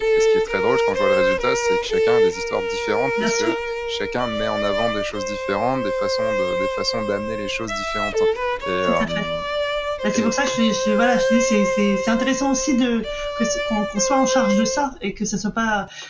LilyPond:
\new Staff \with { instrumentName = "violin" } { \time 4/4 \tempo 4 = 129 a'4 ais'4 c''4 ais'4 | a'4 ais'2.~ | ais'4 d''2 c''4~ | c''1~ |
c''8 e''4 a'8 b'8 cis''4 d''8~ | d''4. c''2~ c''8~ | c''1 | d''2 c''2 | }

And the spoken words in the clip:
Et ce qui est très drôle quand je vois le résultat, c'est que chacun a des histoires différentes parce que chacun met en avant des choses différentes, des façons de, des façons d'amener les choses différentes. Et, bah, c'est pour ça que je, je voilà, je dis c'est c'est intéressant aussi de que qu'on soit en charge de ça et que ça soit pas